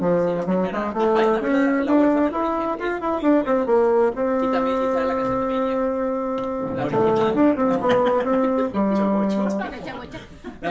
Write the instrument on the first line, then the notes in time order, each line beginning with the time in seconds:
bassoon
0.00 F3
0.46 F#3
0.72 G#3
0.93 A3
1.40 C#4
1.86 D4
2.32 E4
2.79 F4
3.00 E4
3.21 D4
3.45 C4
3.66 A#3
4.15 C4
6.91 A3
7.33 D4
7.56 C4
7.80 B3
8.23 C4
8.73 G3